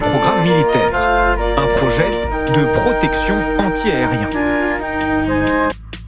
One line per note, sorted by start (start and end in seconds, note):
0.00 0.21 D4
0.00 2.28 F4
0.00 0.46 A4
0.00 0.67 D5
0.21 0.44 C4
0.45 0.91 A#3
0.45 0.92 A#4
0.67 0.90 D#5
0.91 1.37 A3
0.91 1.36 C5
0.91 1.37 F5
1.36 1.83 A#3
1.36 5.25 A#4
1.36 2.30 D5
1.84 2.29 A#2
2.29 3.89 D#3
2.29 4.35 D#4
2.29 4.33 G5
3.91 4.32 D#4
4.32 4.78 D4
4.32 4.80 F4
4.32 4.79 G#5
4.78 5.23 D#4
4.78 5.71 D#4
4.78 5.27 G5
5.26 5.72 G#3
5.26 5.72 C5
5.26 5.72 G#5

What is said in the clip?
programme militaire. Un projet de protection anti-aérien.